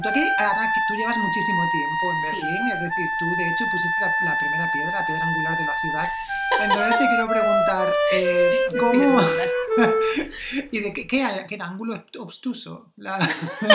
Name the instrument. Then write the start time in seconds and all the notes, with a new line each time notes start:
clarinet
0.00 G5
0.48 A5
0.96 A#5
2.41 G5
2.89 A5
6.27 G5
6.77 F5
7.26 E5
7.75 D5
8.21 C5
8.72 B4
9.67 A4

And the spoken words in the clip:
Tú aquí, ahora que tú llevas muchísimo tiempo en Sí. Berlín, es decir, tú de hecho pusiste la, la primera piedra, la piedra angular de la ciudad. Entonces te quiero preguntar, eh, Sí, ¿cómo y de qué, qué, qué era ángulo obstuso La-